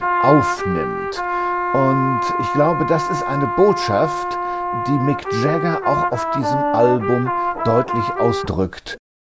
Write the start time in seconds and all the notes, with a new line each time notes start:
0.00 F4
0.57 G4
1.15 F4
5.24 G4
5.83 F4
6.12 E4
6.41 D4
7.00 G4
7.26 F4
7.57 E4
7.87 F4
8.16 G4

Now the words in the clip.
aufnimmt. Und ich glaube, das ist eine Botschaft, die Mick Jagger auch auf diesem Album deutlich ausdrückt.